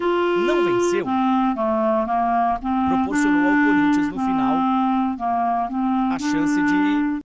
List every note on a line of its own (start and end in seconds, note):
0.00 1.03 F4
1.03 1.55 C4
1.55 2.06 A3
2.06 2.58 A#3
2.61 3.08 C4
3.08 4.12 D4
4.14 5.17 C4
5.17 5.69 A#3
5.69 6.19 C4
6.19 7.21 D4